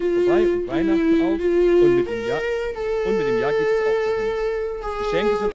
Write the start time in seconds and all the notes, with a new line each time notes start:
0.00 F4
0.71 E4
1.39 F4
2.06 A#4
2.75 A4
4.82 G#4